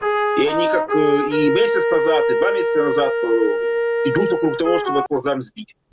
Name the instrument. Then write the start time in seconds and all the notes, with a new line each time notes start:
trombone
0.01 G#4
0.46 D#4
0.88 G#4
1.31 A#4
4.64 G#4
4.85 F#4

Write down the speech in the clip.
и они как э, и месяц назад, и два месяца назад э, идут вокруг того, чтобы этот плацдарм сбить.